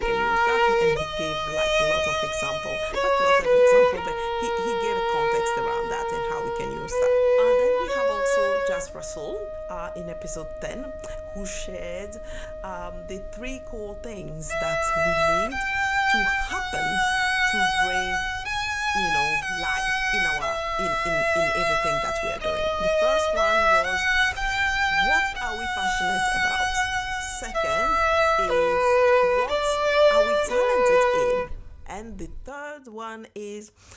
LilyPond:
\new Staff \with { instrumentName = "violin" } { \time 4/4 \tempo 4 = 61 ais'4 dis''2 cis''8 b'8 | ais'2. b'4 | cis''4 dis''2.~ | dis''2~ dis''8. e''4 g''16~ |
g''8. fis''2 gis''4 fis''16~ | fis''8. e''2 dis''4 e''16~ | e''16 fis''8 g''4 fis''2~ fis''16 | e''4 b'4 d''4 b'4 | }